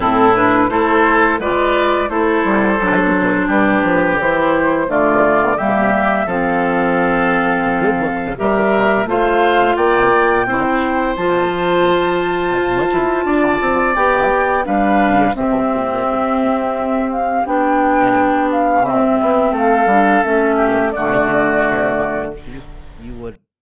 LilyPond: <<
  \new Staff \with { instrumentName = "flute" } { \time 4/4 \tempo 4 = 86 a'8 b'8 c''4 d''4 c''4~ | c''4 b'4 c''4 d''4 | e''4 f''2. | e''4 f''4 g''2 |
a''1 | g''4 f''4 e''2~ | e''8 f''8 g''4. f''8 e''4 | f''4 e''4 d''2 | }
  \new Staff \with { instrumentName = "oboe" } { \time 4/4 e'4 a'4 b'4 a'4~ | a'4 g'2 f'4 | g'4 a'2. | ais'4 c''4 d''4 c''4~ |
c''2. d''4~ | d''4 b'4 g'2~ | g'1 | a'4. g'8 fis'2 | }
  \new Staff \with { instrumentName = "clarinet" } { \time 4/4 c'8 d'8 e'4 f'4 e'4 | d'2 e'4 a4 | ais4 c'2. | g'4 f'2 e'4 |
f'1 | g'4 d'4 c'2~ | c'4 d'2 c'4~ | c'8 d'8 cis'4 a2 | }
  \new Staff \with { instrumentName = "bassoon" } { \time 4/4 a,4 a4 gis4 a8 g8 | fis4 g8 f8 e4 d4 | g4 f2. | g4 a4 ais4 c'4 |
f2 f'8 e'8 d'8 c'8 | b4 g4 c'2~ | c'4 b2 c'8 b8 | a8 g8 a4 d2 | }
>>